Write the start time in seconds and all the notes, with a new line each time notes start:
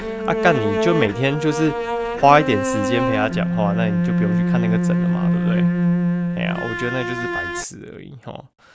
0.00 A3
1.10 A#3
2.19 C4
3.29 F3
6.55 F4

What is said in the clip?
啊，干你就每天就是花一点时间陪他讲话，那你就不用去看那个诊了嘛，对不对？哎呀，我觉得那就是白痴而已哈。